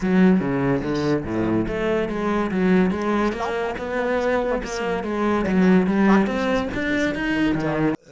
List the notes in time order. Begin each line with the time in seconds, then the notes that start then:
0.01 F#3
0.40 C#3
0.82 D3
1.24 A2
1.67 A3
2.08 G#3
2.51 F#3
2.90 G#3
3.32 A#3
3.78 B3
4.63 A#3
5.03 G#3
5.46 F#3
5.86 G3
6.26 C4
6.74 D4
7.14 D#4
7.54 D#3